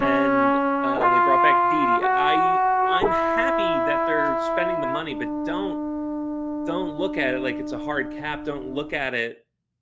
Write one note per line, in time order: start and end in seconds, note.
0.00 1.00 C#4
1.02 2.01 F4
2.01 3.02 F#4
3.04 5.03 E4
5.03 9.06 D4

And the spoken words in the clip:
And uh, they brought back Didi. I I'm happy that they're spending the money, but don't don't look at it like it's a hard cap. Don't look at it